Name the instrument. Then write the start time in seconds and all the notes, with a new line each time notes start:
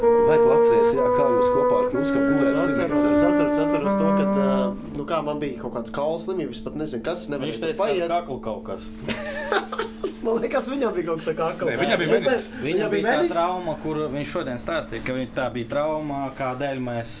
bassoon
0.00 A#3
0.94 B3
1.92 C#4
2.87 D4
3.82 G3
4.74 A3